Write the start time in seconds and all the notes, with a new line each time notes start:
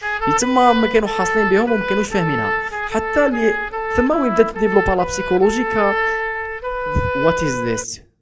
0.01 G#4
0.20 A4
0.40 B4
1.05 A4
1.65 B4
2.10 A4
2.71 G#4
2.90 A4
3.31 G#4
3.71 A4
4.10 E4
4.55 A4
4.98 B4
5.41 A4
6.62 B4